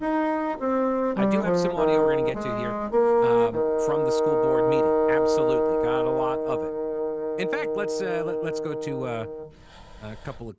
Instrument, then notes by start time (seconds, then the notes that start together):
bassoon
0.00 D#4
0.59 C4
1.15 G3
1.43 F3
1.76 D#3
2.33 G#3
2.90 A#3
3.52 D#3